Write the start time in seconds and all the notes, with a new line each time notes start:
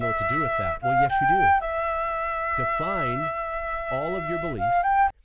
0.00 E5
0.82 F5
1.09 G5
1.60 E5
4.57 F5
4.83 G5